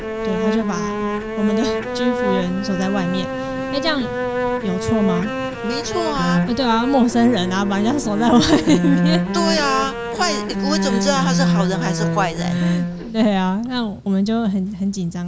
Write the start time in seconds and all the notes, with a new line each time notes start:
0.00 A3
0.60 G#3
1.21 A3
1.83 B3
2.43 C4
4.00 B3
4.61 A3
5.24 C4
5.53 A#3
5.85 A3
6.17 F3
6.47 A#3
7.10 A#2
8.02 D#3
8.66 F3
9.26 G3
9.60 A3
9.87 A#3
10.16 G#3
10.53 G3
11.13 F3
11.70 E3
12.37 F3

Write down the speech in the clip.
对，他就把我们的居服员锁在外面。哎，这样有错吗？没错啊。对啊，陌生人啊，把人家锁在外面。对啊，坏，我怎么知道他是好人还是坏人？对啊，那我们就很很紧张。